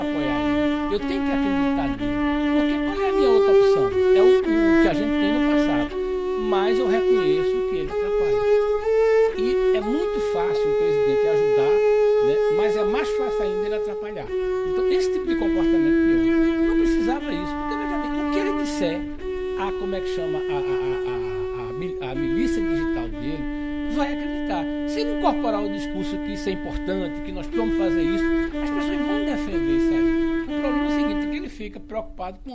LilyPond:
\new Staff \with { instrumentName = "viola" } { \time 4/4 \tempo 4 = 61 d'4 cis'4 d'4 g'4 | fis'8 e'8 d'4 fis'2 | gis'4 a'8 fis'8 gis'2~ | gis'2~ gis'8 fis'4 e'8~ |
e'4. d'2 fis'8~ | fis'2~ fis'8 e'4 d'8~ | d'1 | e'4 d'4 e'4 d'4 | }